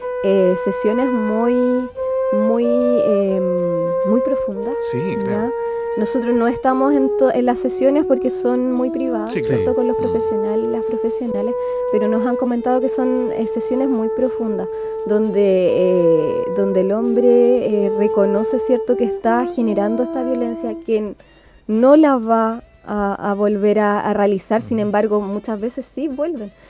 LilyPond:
\new Staff \with { instrumentName = "horn" } { \time 4/4 \tempo 4 = 92 b'2. c''4 | d''4 c''2 ais'4~ | ais'2~ ais'16 gis'4 fis'8.~ | fis'4~ fis'16 e'4 a'4.~ a'16~ |
a'4~ a'16 b'2 a'8.~ | a'1 | b'2 g'4 a'4~ | a'4 g'8 f'8 e'2 | }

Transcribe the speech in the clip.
eh, sesiones muy, muy, em, muy profundas. Sí, claro. Nosotros no estamos en, en las sesiones porque son muy privadas, Sí. Con los Mm. profesionales y las profesionales, pero nos han comentado que son eh, sesiones muy profundas, donde, eh, donde el hombre eh, reconoce, ¿cierto?, que está generando esta violencia, que no la va a, a volver a, a realizar, sin embargo, muchas veces sí vuelven.